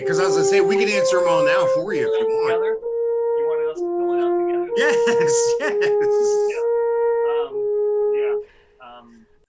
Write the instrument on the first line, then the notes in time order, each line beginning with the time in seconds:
horn
0.00 G4
0.90 C5
1.87 A4
2.82 A#4
3.75 F4
4.68 A#4
5.60 G#4
6.53 A#4
7.50 G#4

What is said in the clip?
Because I was gonna say we can answer them all now for you if you want. Together? You wanted us to fill it out together? Yes, yes. Yeah. Um, yeah. Um,